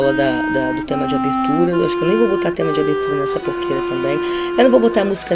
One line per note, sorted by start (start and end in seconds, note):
0.00 0.86 D#4
0.87 1.69 C4
1.69 2.55 F4
2.57 3.41 G4
3.41 5.12 F4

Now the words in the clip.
lá da, da, do tema de abertura. Eu acho que eu nem vou botar tema de abertura nessa porqueira também. Eu não vou botar música